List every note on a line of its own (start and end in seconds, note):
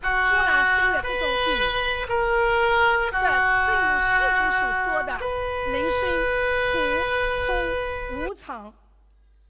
0.02 1.03 F#4
1.03 2.06 B4
2.08 3.11 A#4
3.11 5.18 F#4
5.20 8.29 B4